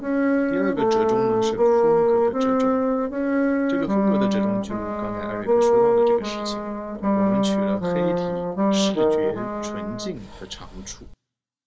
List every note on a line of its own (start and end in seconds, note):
0.00 0.76 C#4
0.76 1.54 A3
1.57 2.32 A#3
2.32 3.10 C4
3.10 3.86 C#4
3.86 4.64 G3
4.68 5.45 G#3
5.45 6.19 A#3
6.19 6.97 G#3
7.02 7.80 G3
7.80 8.55 F3
8.55 8.94 G3
8.94 9.33 D#3
9.34 10.12 G#3